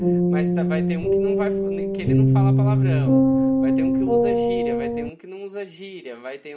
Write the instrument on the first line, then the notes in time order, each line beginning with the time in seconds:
tuba
0.00 F3
1.02 G3
2.05 C3
3.06 C4
4.06 A#3